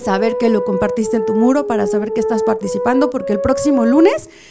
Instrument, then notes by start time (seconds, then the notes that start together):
horn
0.00 B4
1.01 A4
1.55 G#4
2.07 A4
2.60 B4
3.15 C#5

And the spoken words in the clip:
saber que lo compartiste en tu muro para saber que estás participando, porque el próximo lunes